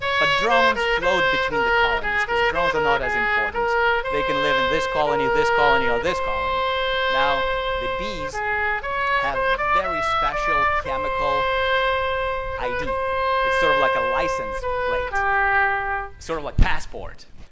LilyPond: \new Staff \with { instrumentName = "oboe" } { \time 4/4 \tempo 4 = 119 cis''4 c''8 ais'8 c''4 ais'4 | gis'8 ais'8 c''8 ais'8 gis'4 ais'4 | c''2 ais'2 | c''1~ |
c''8 gis'4 cis''4 c''8 d''8 e''8~ | e''8 d''4 c''2~ c''8~ | c''4 b'8 c''2~ c''8~ | c''4 b'4 g'2 | }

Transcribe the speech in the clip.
But drones float between the colonies because drones are not as important. They can live in this colony, this colony, or this colony. Now, the bees have very special chemical ID. It's sort of like a license plate, sort of like passport.